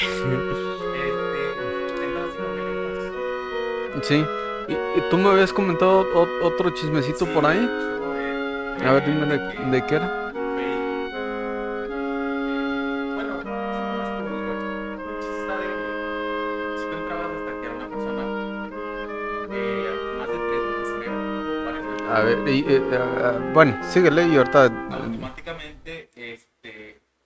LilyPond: <<
  \new Staff \with { instrumentName = "oboe" } { \time 4/4 \tempo 4 = 77 cis''1 | dis''4 e''4 fis''4 dis''4~ | dis''4~ dis''16 fis''4 f''4 fis''8.~ | fis''16 f''4 fis''2 f''8.~ |
f''4~ f''16 dis''4 cis''4 c''8.~ | c''2. ais'4 | c''8 d''8 dis''4 d''4 dis''4 | c''4 ais'4 gis'4 g'4 | }
  \new Staff \with { instrumentName = "clarinet" } { \time 4/4 ais'4 gis'8 ais'8 b'4 ais'4 | b'2 cis''4 b'4~ | b'4~ b'16 gis'2 ais'8.~ | ais'16 gis'4 fis'4 gis'4.~ gis'16~ |
gis'4~ gis'16 ais'2 gis'8.~ | gis'2. ais'4 | gis'4 ais'2. | gis'4 g'4. f'4 e'8 | }
  \new Staff \with { instrumentName = "clarinet" } { \time 4/4 fis'4 gis'4 fis'8 f'8 fis'4~ | fis'4 gis'4 fis'2~ | fis'4~ fis'16 dis'4 cis'4.~ cis'16~ | cis'16 b4 cis'4 gis4 cis'8.~ |
cis'4~ cis'16 ais4 dis'4.~ dis'16~ | dis'1~ | dis'4 g'4 f'4 dis'4~ | dis'4 cis'8 c'2~ c'8 | }
  \new Staff \with { instrumentName = "bassoon" } { \time 4/4 fis4 f4 cis4 fis4 | b8 ais8 gis4 ais4 b4~ | b4~ b16 c'4 cis'4 fis8.~ | fis16 gis4 ais4 c'4 cis'8.~ |
cis'4~ cis'16 g2 gis8.~ | gis2. g4 | gis4 g8 gis8 ais8 gis8 g8 dis8 | gis8 g8 f8 e8 f8 f,8 c4 | }
>>